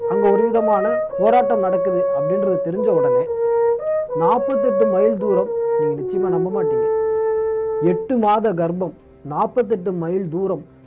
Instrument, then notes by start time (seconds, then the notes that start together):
horn
0.00 A#4
0.54 D#5
1.10 C#5
2.74 B4
3.26 A#4
3.79 D#5
4.08 B4
4.35 C#5
5.19 B4
5.45 A#4
5.97 F#4
6.49 A4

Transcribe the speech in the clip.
அங்கே ஒரு விதமான போராட்டம் நடக்குது அப்படின்றது தெரிஞ்ச உடனே நாற்பத்தெட்டு மைல் தூரம் நீங்கள் நிச்சயமாக நம்ப மாட்டீங்க. எட்டு மாத கர்ப்பம் நாற்பத்தெட்டு மைல் தூரம்